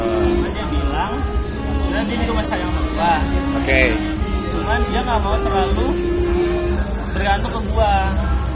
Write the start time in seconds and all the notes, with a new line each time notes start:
0.00 F4
0.54 G#4
1.55 C#4
2.09 D#4
3.14 C#4
3.65 D#4
4.20 G#4
5.23 G4
5.75 F4